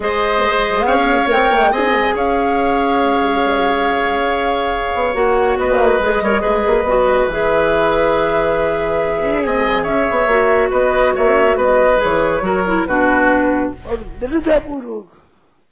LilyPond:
<<
  \new Staff \with { instrumentName = "flute" } { \time 4/4 \tempo 4 = 140 dis''2 f''4 g''4 | gis''4 f''2.~ | f''1 | fis''4 dis''2.~ |
dis''4 e''2.~ | e''2 gis''4 e''4~ | e''4 dis''4 e''4 dis''4 | cis''2 b'2 | }
  \new Staff \with { instrumentName = "oboe" } { \time 4/4 c''2 cis''2 | dis''4 cis''2.~ | cis''1~ | cis''4 b'4. cis''8 b'4~ |
b'1~ | b'2 dis''4 cis''4~ | cis''4 b'4 cis''4 b'4~ | b'4 ais'4 fis'2 | }
  \new Staff \with { instrumentName = "clarinet" } { \time 4/4 gis'2. ais'4 | gis'1~ | gis'1 | fis'2 gis'8 ais'8 gis'4 |
fis'4 gis'2.~ | gis'1 | fis'1 | gis'4 fis'8 e'8 d'2 | }
  \new Staff \with { instrumentName = "bassoon" } { \time 4/4 gis2 cis'4 c'8 ais8 | c'4 cis'2.~ | cis'2.~ cis'8 b8 | ais4 b8 ais8 gis8 g8 gis8 ais8 |
b4 e2.~ | e2 c'4 cis'8 b8 | ais4 b4 ais4 b4 | e4 fis4 b,2 | }
>>